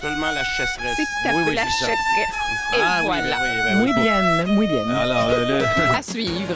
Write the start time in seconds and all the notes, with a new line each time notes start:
0.00 F#5
0.78 G#5
1.57 A5
2.32 G#5
3.12 F#5
3.86 E5
4.45 D#5
5.60 E5